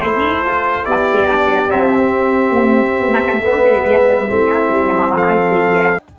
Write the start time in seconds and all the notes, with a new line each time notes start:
0.00 A3 E4 A4 C5
0.45 F4
0.84 B3 E4 G4 D5
1.27 D4
1.69 C4 E5
2.99 B3
3.39 A3 B3 B4
3.85 G#3
4.27 A3 C4 E4
4.71 G3
5.12 F3 A4 F5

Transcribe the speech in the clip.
allí pasé a hacer uh, una canción que debía ser mía, que se llamaba I Say Yeah.